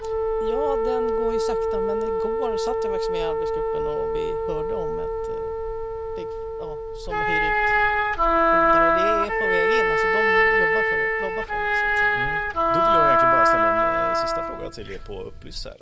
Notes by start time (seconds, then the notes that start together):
0.00 A4
7.10 G#4
8.17 E4
9.28 A4
11.48 G#4
12.54 E4